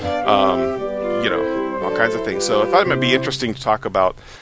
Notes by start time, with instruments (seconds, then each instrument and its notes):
0.00 tuba B3, horn D4, violin D5, flute F5
0.23 tuba C4, horn C4, violin G4, flute E5
0.76 tuba G3, horn B3, flute D5
1.02 violin F4
1.27 tuba A3, horn C4, violin E4, flute C5
1.53 tuba G3
1.79 tuba F#3, horn D4, violin A4
2.06 horn E4
2.29 tuba G3, horn F4, violin G4, flute B4
2.81 tuba C3, horn E4, flute C5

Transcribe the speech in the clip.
um, you know all kinds of things. So I thought it might be interesting to talk about,